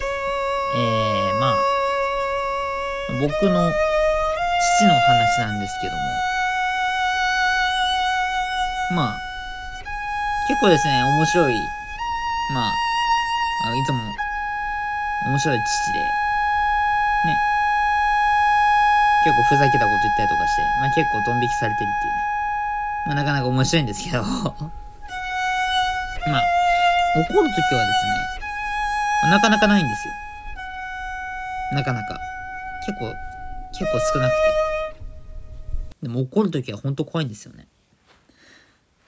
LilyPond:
\new Staff \with { instrumentName = "violin" } { \time 4/4 \tempo 4 = 55 cis''2. dis''4 | f''4 fis''2.~ | fis''4 gis''2 ais''4~ | ais''4 gis''2.~ |
gis''1~ | gis''2. fis''4 | f''4 fis''4 gis''2 | fis''2. dis''4 | }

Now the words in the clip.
えー、まあ、僕の父の話なんですけども、まあ、結構ですね、面白い、まあ、いつも面白い父で、ね。結構ふざけたこと言ったりとかして、まあ結構ドン引きされてるっていうね。まあなかなか面白いんですけどまあ、怒るときはですね、なかなかないんですよ。なかなか。結構、結構少なくて。でも怒るときは本当怖いんですよね。